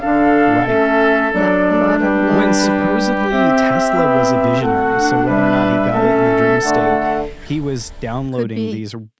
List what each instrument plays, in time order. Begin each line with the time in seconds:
0.00 bassoon D3, clarinet D4, oboe A4, flute F5
0.66 bassoon A3, clarinet C#4, flute E5
1.31 bassoon F#3, clarinet D4, flute D5
1.99 bassoon G3, oboe G4, flute B4
3.30 bassoon C4, clarinet C4, flute E5
3.94 bassoon B3
4.60 bassoon A3, oboe F#4, flute F#5
4.97 clarinet D4
5.26 bassoon G3, oboe B4, flute E5
5.92 bassoon A3, clarinet C#4, oboe A4
6.60 bassoon D3, clarinet A3, flute F#5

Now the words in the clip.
Right. Yeah, a lot of a lot when of supposedly Tesla was a visionary. So whether or not he got Mhm. it in the dream state, he was downloading these